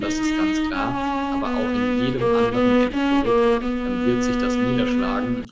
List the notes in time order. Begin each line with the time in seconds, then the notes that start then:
0.01 D#4
0.73 C#4
1.45 B3
2.20 A#3
2.52 B3
2.92 C#4
3.24 A#3
3.61 B3